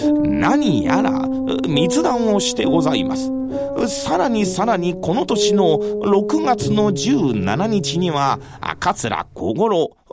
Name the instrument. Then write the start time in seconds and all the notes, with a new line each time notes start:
tuba
0.00 D4
0.83 C4
1.72 B3
2.61 C4
3.51 C#4
4.40 F#3
5.28 G#3
6.60 C#3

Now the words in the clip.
何やら密談をしてございます。さらにさらにこの年の6月の17日には、桂小五郎、